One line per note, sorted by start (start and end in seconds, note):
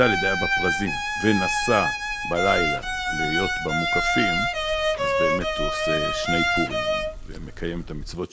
0.00 0.86 G5
0.86 2.35 G#5
2.35 2.78 F5
2.82 3.68 F#5
3.68 4.53 F5
4.53 4.97 D#5
4.97 5.40 C#5
5.41 6.25 D#5
6.25 6.68 F5
6.70 7.13 D#5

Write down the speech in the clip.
היה בפרזים, ונסע בלילה להיות במוקפים, אז באמת הוא עושה שני פורימים, ומקיים את המצוות